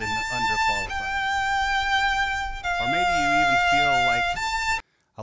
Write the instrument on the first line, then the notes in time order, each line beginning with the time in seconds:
violin
0.00 A5
0.89 G5
2.62 F5
4.36 A5